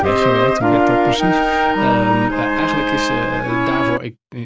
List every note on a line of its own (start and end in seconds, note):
0.00 0.60 C4
0.00 0.57 G4
0.00 0.60 C5
0.00 0.60 D#5
0.60 1.17 D4
0.60 1.15 F4
0.60 2.30 A#4
0.60 1.17 F5
1.15 3.42 D#4
1.15 1.75 D#4
1.15 1.73 G5
1.73 2.30 G3
1.73 2.29 A#5
2.29 3.43 G#3
2.29 3.43 C5
2.29 3.97 G#5
3.43 3.97 C#4
3.43 3.97 E4
3.43 3.97 C#5